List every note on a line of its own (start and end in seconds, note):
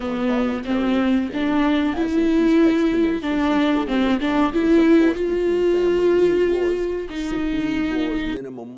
0.00 0.64 B3
0.65 1.29 C4
1.33 1.95 D4
1.95 3.22 E4
3.22 3.87 D4
3.87 4.19 C4
4.20 4.52 D4
4.53 5.14 E4
5.14 7.08 F4
7.09 8.37 D#4